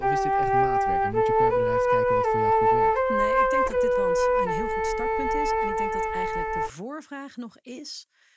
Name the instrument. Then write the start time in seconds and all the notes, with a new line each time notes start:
flute
0.00 G4
1.13 A4
1.50 B4
2.24 A4
2.95 C5
3.71 B4
4.45 A4